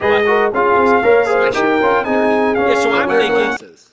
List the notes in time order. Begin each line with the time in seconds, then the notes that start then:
0.00 G#3 G#4 B4 D#5
0.26 F#4 A#4
0.52 C#4 F4 G#4 F5
0.76 C4
1.02 A#3 A#4 C#5
1.26 G#4 C5
1.53 D#4 G4 A#4 G5
1.80 C#4 F4
2.03 C4 D#4 G#4 G#5
2.54 C#4 F5
3.07 A#3 A#4 F#5